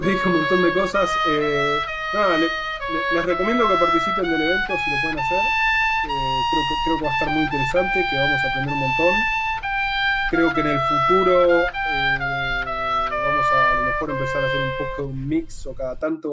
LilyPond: \new Staff \with { instrumentName = "oboe" } { \time 4/4 \tempo 4 = 128 cis''2 dis''4 e''4 | dis''2 cis''4 e''4~ | e''4 fis''4 gis''4 a''4~ | a''4 ais''2 a''8 g''8 |
a''8 g''2 a''4.~ | a''8 g''4. f''8 e''4.~ | e''8 f''8 g''4 f''4 e''4 | d''2 c''2 | }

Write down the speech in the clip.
que dije un montón de cosas. Eh, nada, les recomiendo que participen del evento si lo pueden hacer. Eh, creo, que, creo que va a estar muy interesante, que vamos a aprender un montón. Creo que en el futuro eh, vamos a a lo mejor empezar a hacer un poco de un mix o cada tanto